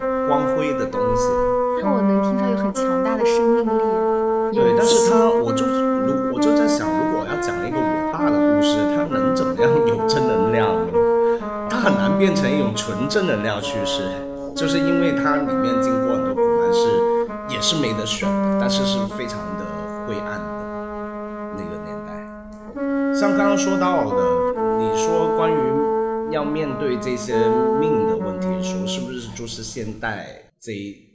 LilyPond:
\new Staff \with { instrumentName = "bassoon" } { \time 4/4 \tempo 4 = 66 c'4 b4 g4 c'8 ais8 | a4 ais4 c'4 d'8 dis'8 | f'8 dis'8 d'4 c'8 ais8 a4 | ais8 gis8 g4 gis4 cis4 |
cis'4 c'4 ais4 gis4 | g4 gis2.~ | gis4 cis'4. b8 a4~ | a4 gis4 a4 fis4 | }